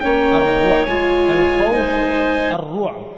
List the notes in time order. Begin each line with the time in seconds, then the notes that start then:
0.00 A#3 C#4 C#5 G5
0.44 D#4
0.85 G#3 F4 G#5
1.70 D#4 C5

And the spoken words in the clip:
ar-ru' al-khawf ar-ru'